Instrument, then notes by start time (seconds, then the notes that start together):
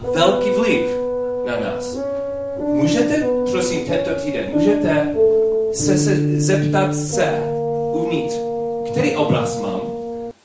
tuba
0.03 B3
1.94 C#4
2.59 D4
3.21 B3
3.87 C#4
4.52 D4
5.13 A3
5.79 D3
7.11 A#3